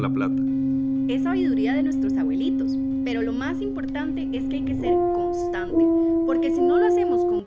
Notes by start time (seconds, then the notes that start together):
0.00 C4
4.84 F4
5.72 E4
6.56 F4